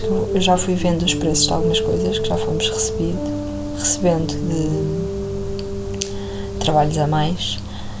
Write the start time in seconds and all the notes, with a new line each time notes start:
0.00 A3
0.25 G3
0.54 F#3
0.77 E3
1.04 D3
1.56 A3
3.14 D4
4.19 D3
4.70 G3